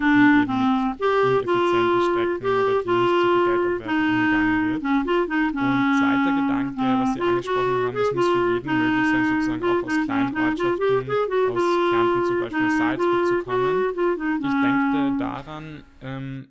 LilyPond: \new Staff \with { instrumentName = "clarinet" } { \time 4/4 \tempo 4 = 125 d'4 c'4 g'4 f'4~ | f'4 g'4 f'2 | dis'2 cis'8 f'8 dis'8 cis'8~ | cis'2 c'4 f'8 fis'8~ |
fis'8 gis'8 f'4 dis'2 | f'8 dis'8 cis'8 dis'8 f'8 g'8 gis'8 fis'8 | f'2 dis'4 f'4 | fis'4 f'8 dis'8 cis'2 | }